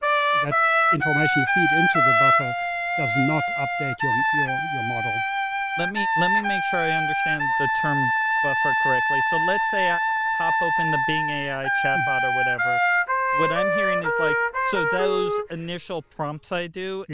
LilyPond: \new Staff \with { instrumentName = "trumpet" } { \time 4/4 \tempo 4 = 124 d''4 e''4 fis''4 g''4 | e''4 f''2.~ | f''16 a''4 g''2~ g''8.~ | g''16 a''4 g''2 a''8.~ |
a''1~ | a''1 | g''2 f''4 c''4 | d''4 ais'4 c''8 ais'8 gis'4 | }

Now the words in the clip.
that information you feed into the buffer does not update your your your model. Let me let me make sure I understand the term buffer correctly. So let's say I pop open the Bing AI hmm. chatbot or whatever. What I'm hearing is like so those initial prompts I do hmm.